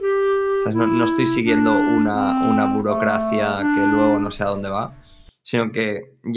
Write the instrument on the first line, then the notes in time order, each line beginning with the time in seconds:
clarinet
0.00 G4
0.71 E4
1.42 D4
2.11 C4
2.84 A3
3.58 D4